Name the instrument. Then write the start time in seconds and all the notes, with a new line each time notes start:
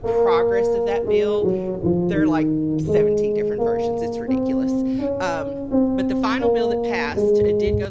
tuba
0.03 A#3
1.05 G#3
1.43 F#3
1.83 F3
2.12 D#3
2.87 G#3
3.58 A#3
4.27 C4
4.98 C#4
5.71 C4
6.40 A#3
7.15 G#3